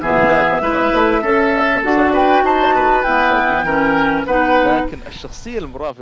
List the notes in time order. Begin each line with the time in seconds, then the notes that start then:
0.00 E3 B3 G#4 E5
0.60 G#3 E4 B4
0.93 A3
1.21 C#4 A4
1.83 D4 F#4 F#5
2.12 B4 G5
2.43 D#4 C5 A5
2.74 B4
3.03 B3 E4 G5
3.63 E3 C#4 A#4
4.26 B3 D#4 B4 F#5